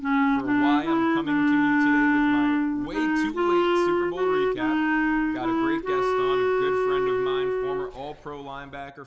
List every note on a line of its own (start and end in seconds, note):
0.00 0.41 C#4
0.43 0.82 D4
0.82 1.23 E4
1.23 2.89 D4
2.90 3.31 D#4
3.34 4.13 F4
4.13 4.55 F#4
4.55 5.38 D#4
5.39 5.81 E4
5.83 7.89 F#4